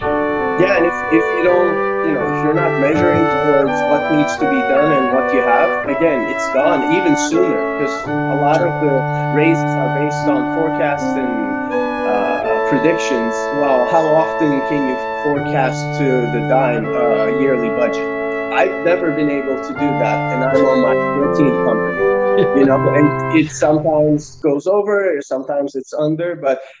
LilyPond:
<<
  \new Staff \with { instrumentName = "trumpet" } { \time 4/4 \tempo 4 = 82 d''2.~ d''8 e''8 | fis''4 g''4 fis''8 cis''8 d''4 | e''4 fis''4 e''4 fis''4~ | fis''1 |
gis''4 a''2.~ | a''4 fis''2 e''4~ | e''2. f''4 | e''4 d''2 c''4 | }
  \new Staff \with { instrumentName = "horn" } { \time 4/4 a'4 b'2 a'4 | d''2 cis''4 b'4 | a'1~ | a'1 |
b'4 cis''2.~ | cis''4 a'2.~ | a'1 | c''4 a'4 g'2 | }
  \new Staff \with { instrumentName = "trombone" } { \time 4/4 fis'2 g'4 fis'8 g'8 | a'4 d'8 e'8 fis'2 | e'4 d'4 cis'4 d'4~ | d'1~ |
d'4 e'2.~ | e'4 d'2 cis'4~ | cis'2. d'4 | c'2 b4 e'4 | }
  \new Staff \with { instrumentName = "tuba" } { \time 4/4 d'8 c'8 b8 a8 g4 d4 | d'8 cis'8 b4 ais4 b4 | cis'4 d'4 a4 d4~ | d2 d'4 c'4 |
b4 a2.~ | a4 d2 a4~ | a2. d4 | a8 g8 f4 g4 c4 | }
>>